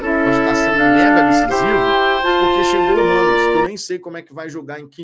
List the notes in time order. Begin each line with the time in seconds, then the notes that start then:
0.00 C#4 E4 A4 E5
0.74 D4 F5
1.47 E4 G4 C5 G5
2.22 F4 A5
2.94 A#3 D5 A#5